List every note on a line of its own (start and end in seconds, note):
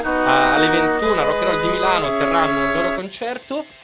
0.00 0.53 B3
0.00 0.98 D#4
0.00 1.01 F#4
0.00 2.00 D#5
0.54 1.03 A#3
1.01 2.01 G#3
1.01 2.98 G#4
1.01 1.99 B4
2.00 2.99 C#4
2.00 2.99 C#5
2.00 2.99 E5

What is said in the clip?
alle 21 a Rock and Roll di Milano terranno un loro concerto